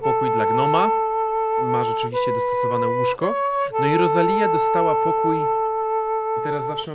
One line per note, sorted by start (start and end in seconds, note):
0.00 2.11 A4
2.11 3.17 B4
3.18 3.70 C#5
3.70 6.86 A4